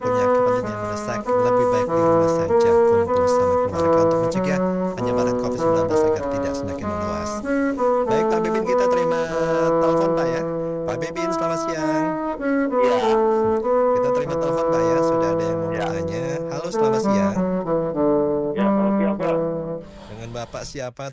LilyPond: \new Staff \with { instrumentName = "bassoon" } { \time 4/4 \tempo 4 = 97 b4 gis4 b4 e4 | ais4 b4 e4 fis4 | b,4 e8 dis8 cis4 gis4 | cis'8 b8 a4 b4 e4~ |
e2 e'4 dis'4 | cis'8 b8 a4 b4 e4~ | e2. a8 g8 | fis8 e8 d4 g4 e4 | }